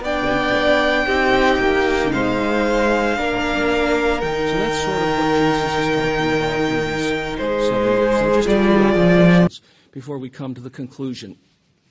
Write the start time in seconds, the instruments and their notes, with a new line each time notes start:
0.00 cello B3, viola D4, violin D5 G5
1.06 cello C4, viola D#4, violin G4
1.58 cello A#3
2.12 cello G#3, violin C5 F5
3.16 cello A#3, viola D4, violin A#4
4.20 cello D#3, viola D#4, violin G5
7.37 cello G#3, violin G#4 C5
8.44 cello G3, viola F4, violin D5
8.95 cello F3